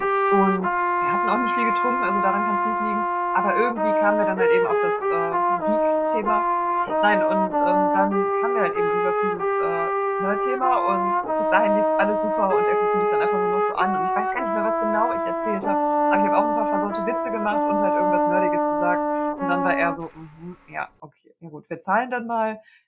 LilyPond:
\new Staff \with { instrumentName = "trombone" } { \time 4/4 \tempo 4 = 96 g'4 f'2.~ | f'2 dis'4 ais'8 gis'8 | g'8 f'8 dis'4 f'4 dis'4 | d'4 g'4 gis'4 g'4~ |
g'4 f'4 dis'2 | gis'2 fis'4 e'4~ | e'4 d'2 e'4 | d'2. cis'4 | }